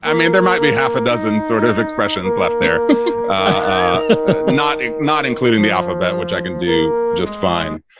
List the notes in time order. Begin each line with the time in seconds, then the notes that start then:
0.04 A#3
1.09 D#4
2.22 A#3
3.36 D#3
5.57 F3
6.66 A#3
7.24 G#3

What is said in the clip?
I mean, there might be half a dozen sort of expressions left there, uh, uh, uh, not not including the alphabet, which I can do just fine.